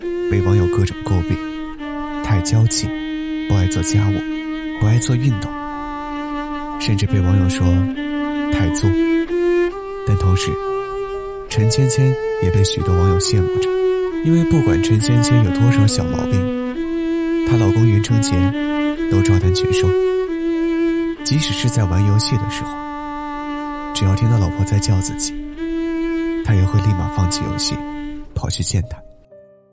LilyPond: \new Staff \with { instrumentName = "viola" } { \time 4/4 \tempo 4 = 68 f'4 dis'4 d'4 dis'4~ | dis'2 d'2 | c'4 d'4 e'8 f'8 g'4~ | g'4 a'4. g'8 fis'4 |
e'4 d'8 cis'8 b4 e'4~ | e'8 cis'8 d'8 e'8 fis'4 e'4 | d'1~ | d'4 e'4 d'2 | }